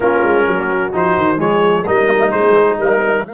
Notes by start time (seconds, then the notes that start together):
0.00 A#3 C#4 F4 A#4
0.23 G#3
0.46 F#3 F#4
0.92 F3 D#4 C5
1.17 D#3
1.36 F3 G#3 G#4 C#5
1.85 G3 D#4 A#4 D#5
2.31 G#3 G#4 C5
2.79 G3 A#4